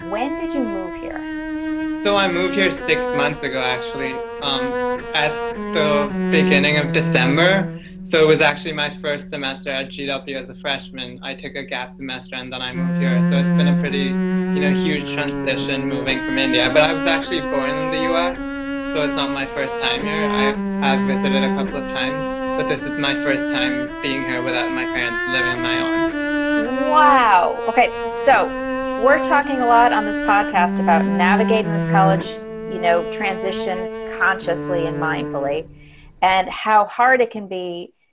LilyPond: \new Staff \with { instrumentName = "cello" } { \time 4/4 \tempo 4 = 54 e'4 dis'4 cis'8 b8 ais4 | b8 ais8 gis8 fis8 e4 fis4~ | fis2.~ fis8 f8~ | f8 fis4 cis4 dis'8 cis'8 c'8~ |
c'8 cis'4 ais8 gis8 g4 c'8~ | c'8 d'4 e'4 f'8 e'8 d'8 | c'8 ais4 c'4 d'4 g8~ | g8 e8 a2 d4 | }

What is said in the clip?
When did you move here? So I moved here six months ago, actually, um, at the beginning of December. So it was actually my first semester at GW as a freshman. I took a gap semester and then I moved here. So it's been a pretty, you know, huge transition moving from India. But I was actually born in the US, so it's not my first time here. I have visited a couple of times, but this is my first time being here without my parents living on my own. Wow. Okay. So we're talking a lot on this podcast about navigating this college, you know, transition consciously and mindfully, and how hard it can be